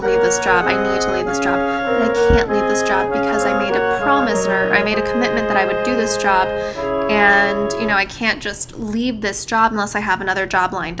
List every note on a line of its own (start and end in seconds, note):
0.00 0.62 A#3
0.00 0.59 A#4
0.00 0.61 C#5
0.00 1.22 F#5
0.59 1.23 C4
0.59 1.81 G#4
0.59 1.22 D#5
1.25 1.84 C#4
1.25 2.46 C#5
1.25 2.14 F5
1.84 2.14 C4
1.84 2.47 A#4
2.14 2.45 A#3
2.14 2.45 F#5
2.46 3.08 C4
2.46 3.68 G#4
2.46 3.07 D#5
2.46 3.08 G#5
3.07 3.37 C#4
3.07 4.90 C#5
3.07 3.70 F5
3.37 3.67 C4
3.67 3.97 A#3
3.67 3.99 F#4
3.67 3.99 F#5
3.98 4.29 G#3
3.98 4.26 G#4
3.98 4.28 F5
4.26 4.87 A#4
4.26 6.73 D#5
4.32 4.90 F#3
4.90 6.73 G#3
4.90 6.73 G#4
4.90 6.74 C5
6.73 7.97 C#3
6.73 7.96 E4
6.73 7.99 G#4
6.73 7.97 C#5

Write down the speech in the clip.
leave this job, I need to leave this job, but I can't leave this job because I made a promise or I made a commitment that I would do this job, and, you know, I can't just leave this job unless I have another job lined